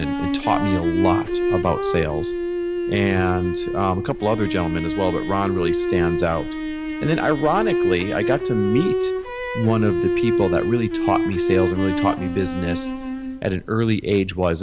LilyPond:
\new Staff \with { instrumentName = "viola" } { \time 4/4 \tempo 4 = 143 cis'4 d'4 e'4 f'4 | g'4 f'2.~ | f'2 dis'2~ | dis'4 f'2 dis'4~ |
dis'2 f'4 dis'8 f'8 | fis'2 b'4 f'4~ | f'2 e'4 f'4 | d'4 c'2. | }